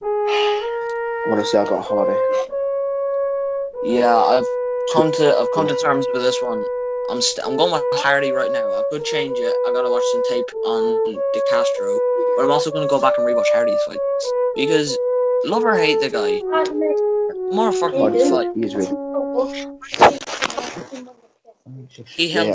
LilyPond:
\new Staff \with { instrumentName = "horn" } { \time 4/4 \tempo 4 = 97 gis'4 ais'2 c''4 | cis''2 b'2~ | b'1 | a'8 b'8 cis''4. ais'8 b'4~ |
b'4 a'4 cis''4 b'4~ | b'8 cis''8 d''4. cis''8 b'8 a'8 | b'4 a'4 gis'8 fis'8 gis'4 | fis'4 f'4 cis'2 | }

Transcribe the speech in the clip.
Honestly, I got Hardy. Yeah, I've come to I've come to terms with this one. I'm st- I'm going with Hardy right now. I could change it. I gotta watch some tape on De Castro, but I'm also gonna go back and rewatch Hardy's fights because love or hate the guy, more fucking Hardy, fight. he is really. He held Yeah.